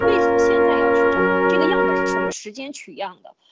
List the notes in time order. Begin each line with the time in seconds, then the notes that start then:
0.00 A#3 C#4 F4 A#4
1.15 F#3 A#4